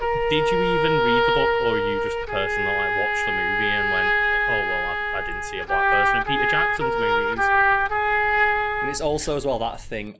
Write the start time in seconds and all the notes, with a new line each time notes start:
0.00 A#4
2.27 G#4
5.68 G4
6.25 G#4
6.79 A#4
7.36 G4
7.89 G#4